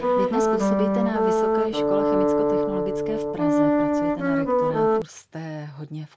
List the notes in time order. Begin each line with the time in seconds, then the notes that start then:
0.00 B3
0.31 A3
0.58 G3
1.12 A3
1.71 D3
3.36 D4
4.18 C#4
4.45 B3
4.72 A3